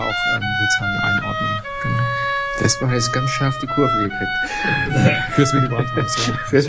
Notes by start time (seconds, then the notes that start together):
0.00 F5
0.40 F#5
0.81 F5
1.20 D#5
1.63 C#5
2.87 D#5
3.66 E5
4.09 F#5
4.49 G#5
4.89 F#5
5.29 E5
5.69 D#5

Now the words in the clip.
auch ähm, sozusagen einordnen. Genau. Das war jetzt ganz scharf die Kurve gekriegt. Fürs Willy Brandt-Haus, ja. Fürs